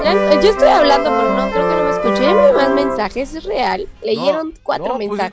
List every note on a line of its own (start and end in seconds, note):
0.00 0.53 G3
0.00 1.04 G4
0.00 0.54 B4
0.00 0.50 D5
0.54 0.78 C4
0.54 2.02 C5
0.54 1.04 E5
0.78 1.03 B3
1.03 1.26 A3
1.03 1.51 C4
1.03 1.25 F5
1.25 1.51 G3
1.25 1.50 E5
1.51 2.03 F3
1.51 2.00 A4
1.51 2.52 D5
2.02 2.52 G3
2.02 2.25 G4
2.02 2.51 B4
2.25 2.50 F4
2.50 3.03 C3
2.50 3.00 E4
2.50 3.02 G4
2.50 3.02 C5